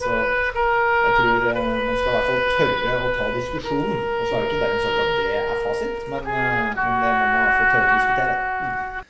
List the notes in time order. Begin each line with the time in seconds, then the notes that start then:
0.00 B4
0.55 A#4
1.54 B4
3.63 A#4
6.24 G#4
6.75 F#4